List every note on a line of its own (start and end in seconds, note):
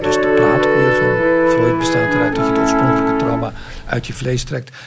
0.00 1.15 D3
0.00 1.15 F#4
0.00 1.74 A4
0.00 0.58 C#5
0.58 2.30 B4
1.15 2.31 E3
1.15 2.05 E4
1.78 2.36 G#4
2.05 2.31 D4
2.30 3.47 A2
2.30 3.46 C#4
2.30 3.51 E4
2.30 3.46 A4